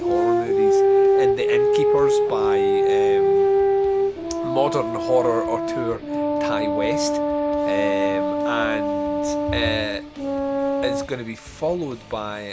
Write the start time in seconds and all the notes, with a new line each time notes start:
0.00 F4
0.46 G4
1.37 G#4
2.28 G4
4.16 E4
6.01 D4
10.15 C#4